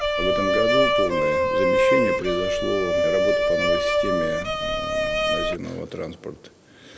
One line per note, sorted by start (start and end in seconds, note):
0.00 1.10 D5
1.10 2.21 C5
2.24 4.44 D5
4.44 5.55 D#5